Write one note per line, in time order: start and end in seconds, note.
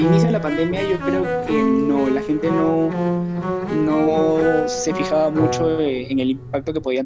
0.00 0.47 E3
0.47 0.71 E4
0.76 1.00 D#4
1.00 1.22 C#4
1.22 1.46 B3
1.48 1.95 A3
1.95 2.44 G#3
2.45 2.92 F#3
2.92 3.41 F3
3.41 3.66 F#3
3.67 3.89 G#3
3.89 4.14 A#3
4.14 4.38 F#3
4.41 4.88 B3
4.88 5.37 F#3
5.38 5.86 B2